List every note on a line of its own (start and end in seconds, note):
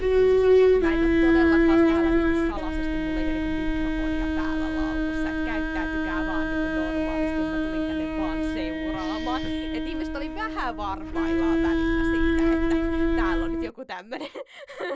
0.00 0.81 F#4
0.81 2.52 E4
2.56 11.13 D#4
11.13 13.70 E4